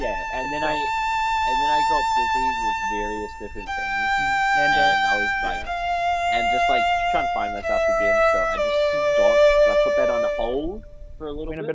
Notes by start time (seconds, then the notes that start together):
0.00 A5
3.66 G5
5.66 F5
7.62 E5
8.57 D5